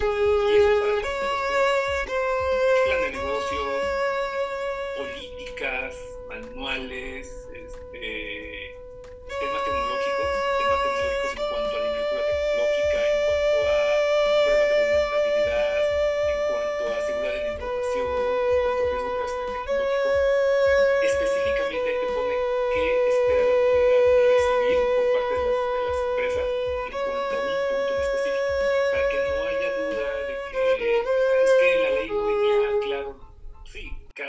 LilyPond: \new Staff \with { instrumentName = "violin" } { \time 4/4 \tempo 4 = 58 gis'4 cis''4 c''4 cis''4~ | cis''4 b'2.~ | b'4 cis''2 d''4~ | d''1~ |
d''4 b'2 cis''4~ | cis''4 b'2.~ | b'2 cis''2~ | cis''4. c''16 ais'16 c''4 gis'4 | }